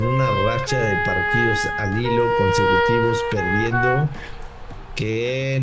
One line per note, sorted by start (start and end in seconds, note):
0.00 0.67 C5
0.67 2.02 G#4
2.03 3.35 A#4
3.35 3.69 G#4
3.71 4.04 F#4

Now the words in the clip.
una racha de partidos al hilo consecutivos perdiendo que